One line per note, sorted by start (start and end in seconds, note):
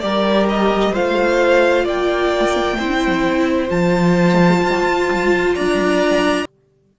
0.00 0.95 G3
0.00 0.93 G4
0.00 0.92 A#4
0.00 0.46 D5
0.48 0.95 D#5
0.92 1.86 A3
0.92 2.78 F4
0.92 1.84 C5
0.92 1.87 F5
1.84 2.77 A#3
1.84 2.76 D5
1.84 3.70 G5
2.77 3.69 C4
2.77 3.67 E4
2.77 5.54 C5
3.67 4.62 F3
3.67 6.44 F4
3.67 5.54 A5
4.62 5.54 F4
5.54 6.45 D4
5.54 6.45 D5
5.54 6.45 A#5